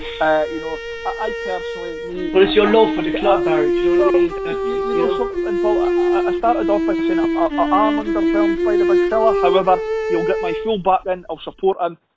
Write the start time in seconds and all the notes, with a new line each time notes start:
0.00 A#4
2.15 D#4
3.21 F4
4.29 G4
5.33 F4
6.44 E4
7.50 D4
8.05 E4
8.57 F4
9.10 G4
9.64 A4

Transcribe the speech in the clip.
Uh, you know, I, I personally, me. But it's your love for the I- club, Barry. Do you know what I mean? That, you, you know something, Paul. I, I started off by saying I, I, I'm underwhelmed by the big fella. However, he'll get my full back in. I'll support him.